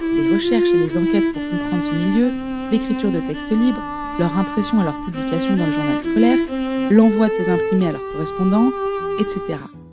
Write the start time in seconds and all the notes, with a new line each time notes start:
0.00 E4
0.42 F4
0.90 E4
1.34 D4
2.21 C4
3.33 D4
5.13 C4
5.57 D4
6.04 E4
6.47 C4
6.94 A4
7.80 G4